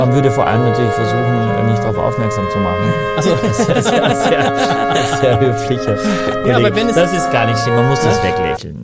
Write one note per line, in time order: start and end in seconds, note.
0.00 0.48 C#3
0.00 7.62 G#4
0.00 1.90 C#5
0.00 1.92 F5
0.48 0.96 D#3
0.97 1.44 F3
1.44 1.91 G3
1.91 3.82 G#3
1.91 3.84 C5
1.91 3.82 D#5
3.82 5.72 C#4
3.82 5.75 C#5
3.82 5.72 F5
5.72 6.67 C4
5.72 6.67 D#5
5.72 6.69 D#5
6.67 7.14 C#4
6.67 8.57 C#5
6.67 7.65 F5
7.15 7.62 C4
7.62 8.57 A#3
7.62 8.57 A#4
7.62 8.57 F#5